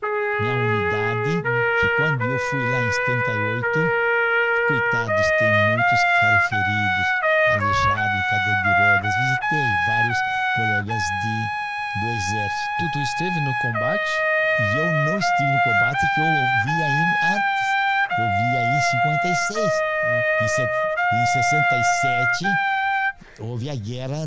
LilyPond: \new Staff \with { instrumentName = "trumpet" } { \time 4/4 \tempo 4 = 83 gis'2 ais'4 b'4~ | b'4 ais'2 dis''4 | f''4 fis''4 dis''8 cis''8 fis''4 | f''8 fis''8 gis''4 fis''4 gis''4~ |
gis''2. dis''4~ | dis''4 f''4 g''4 gis''4 | g''4 f''2 dis''4~ | dis''4 f''2 g''4 | }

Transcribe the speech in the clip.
minha unidade, hum. que quando eu fui lá em 78, coitados, tem muitos que ficaram feridos, aleijados em cadeira de rodas. Visitei vários colegas de, do exército. Tu, tu esteve no combate? E eu não estive no combate que eu vi aí antes. Eu vi aí em 56. Ah. Em, set, em 67 houve a guerra